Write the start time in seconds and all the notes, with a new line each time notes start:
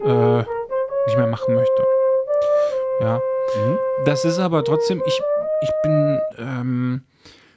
0.00 G#4
0.46 A#4
0.69 C5
0.89 C#5
1.39 C5
2.27 D5
2.70 C5
4.53 A#4
4.97 C5
5.19 D5
5.42 D#5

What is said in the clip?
äh, nicht mehr machen möchte. Ja. Das ist aber trotzdem, ich, ich bin, ähm,